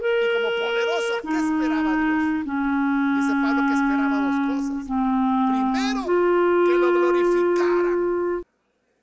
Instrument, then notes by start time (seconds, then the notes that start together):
clarinet
0.00 A#4
1.23 D#4
2.45 C#4
4.85 C4
6.04 F4